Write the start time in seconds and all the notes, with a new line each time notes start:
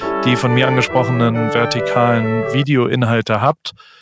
0.00 G3 C#4 E4 A4
0.42 F#3 D4 A4 D5
0.86 E3 G4 B4 E5
1.11 C#5
1.30 D3 A4 D5 F#5
1.56 G5
1.75 G3 B4 E5
2.20 A3 A4 C#5
2.43 G4